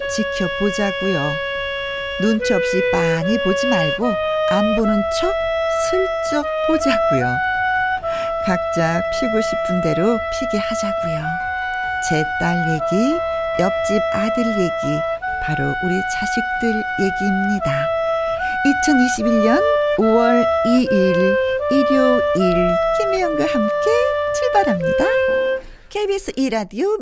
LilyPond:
\new Staff \with { instrumentName = "clarinet" } { \time 4/4 \tempo 4 = 75 cis''2. b'4 | cis''4 dis''4 e''2 | dis''8 e''8 fis''4 e''2~ | e''2 fis''2 |
e''2. fis''4~ | fis''2 e''4 fis''4 | d''4 e''4 c''4 d''4 | e''4 d''2 c''4 | }